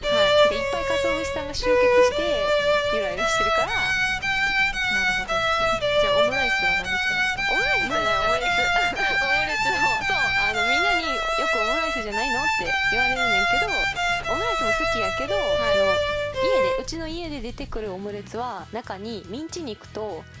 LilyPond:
\new Staff \with { instrumentName = "violin" } { \time 4/4 \tempo 4 = 114 d''4 cis''2 b'4 | d''2 e''4 fis''4 | g''4 fis''4 e''4 d''4 | g''4 fis''4 g''4 e''4 |
f''4 g''4 a''4 g''4 | f''4 e''2 a''4 | g''4 f''4 g''8 f''8 e''4~ | e''4 d''2 c''4 | }